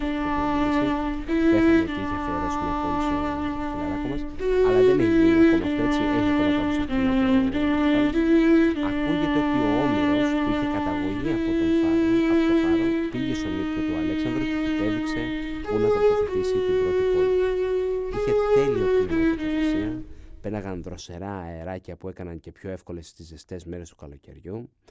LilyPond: \new Staff \with { instrumentName = "viola" } { \time 4/4 \tempo 4 = 96 d'2 e'4 d'4~ | d'2. fis'4 | e'4 d'2 c'4 | d'4 e'4 d'2~ |
d'2 e'2~ | e'4 dis'2.~ | dis'4 gis'4 fis'2~ | fis'4 gis'4 fis'8 e'8 dis'4 | }